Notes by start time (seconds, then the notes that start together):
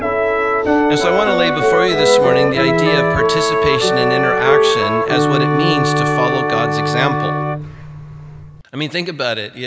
0.00 C#4 E4 A4 E5
0.64 D4 F#5
0.97 C#4 E4
1.25 B3 F#4 D5
1.59 A3 C#5
1.87 G#3 B3 B4 E5
2.22 F#3 A4 D5
2.53 E3 E4 G#4 E5
2.85 D5
3.16 A3 A4 C#5
3.80 F#3 F#4 D5
4.42 A3 G4 C#5
4.77 E4
5.07 D3 F#4 D5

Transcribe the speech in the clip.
And so I want to lay before you this morning the idea of participation and interaction as what it means to follow God's example. I mean, think about it.